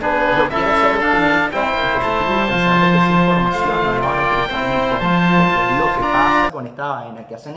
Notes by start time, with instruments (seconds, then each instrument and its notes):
0.00 cello B3, trombone D4, oboe G#4 B4
0.49 cello C#4, trombone E4, oboe A4 E5
1.00 cello D4, trombone D4, oboe F5
1.51 cello C4, trombone E4, oboe C5 G5
1.74 cello A#3
2.02 cello A3, oboe A5
2.27 cello G3
2.49 cello F3, trombone F4
3.51 cello A3, oboe F5
4.01 cello A#3, oboe D5 G5
4.48 cello C4, trombone E4, oboe C5
4.99 cello F3, trombone F4, oboe A5
5.50 cello F4
6.00 cello D4, oboe D5 A#5